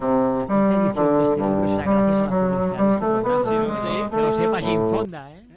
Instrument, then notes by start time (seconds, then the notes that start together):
bassoon
0.00 C3
0.48 G3
0.94 D3
1.36 G2
1.84 G3
2.29 F#3
2.77 G3
2.99 A3
3.22 B3
3.44 A3
3.66 G#3
4.10 A3
4.60 A2